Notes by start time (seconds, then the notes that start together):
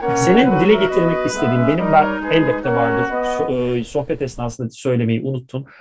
0.00 A#3 C#4 C#5 F#5
0.44 F#3 F#4 B4
0.68 A#4 E5
0.88 B3 B4 D#5
1.32 G#3 B3 E5
1.55 C#4
1.76 G3 D#4 A#4 D#5
1.97 C#5
2.19 G#3 G#4 B4
2.62 A#3 C#4 F#4 C#5
3.08 B3 D#5